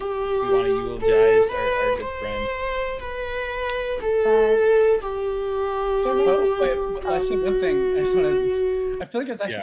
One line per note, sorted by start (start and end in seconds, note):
0.00 0.97 G4
1.00 1.49 A4
1.49 1.99 B4
2.00 3.00 C5
3.00 4.00 B4
4.01 5.01 A4
5.01 7.01 G4
7.01 9.01 F#4